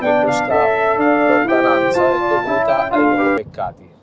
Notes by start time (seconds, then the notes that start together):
0.00 B3 D4 D5 G5
0.27 F5
0.49 C#4 A4 E5
0.96 D4 D5 F5
1.44 E4 G4 C5 G5
1.94 F4 A5
2.19 D5
2.45 C#4 E4 E5
2.67 G5
2.91 D4 F4 A4 F5
3.15 G4 B4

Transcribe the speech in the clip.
che questa lontananza è dovuta ai loro peccati.